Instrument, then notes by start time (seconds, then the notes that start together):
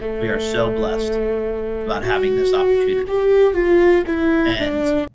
viola
0.00 A3
2.02 F#4
3.07 G4
3.53 F4
4.06 E4
4.59 D4